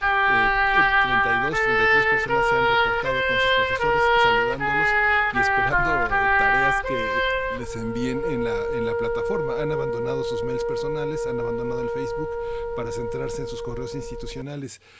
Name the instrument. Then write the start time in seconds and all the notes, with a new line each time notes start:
oboe
0.01 G4
1.51 A4
2.28 A#4
3.04 C5
3.79 A#4
4.59 G#4
5.34 G4
5.71 F4
6.09 G4
6.84 C5
7.59 A#4